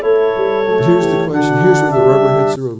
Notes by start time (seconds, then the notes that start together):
0.00 A3 E4 A4 C#5
0.36 G3
0.67 F#3 A3
0.97 E3 G4
1.29 D3 D4 F#4 F#5
1.91 G3 G4 E5